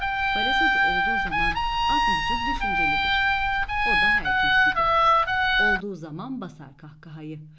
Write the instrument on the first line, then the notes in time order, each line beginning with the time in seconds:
oboe
0.00 G5
1.30 G#5
1.55 A#5
2.60 G5
3.68 G#5
4.24 F#5
4.75 E5
5.26 F#5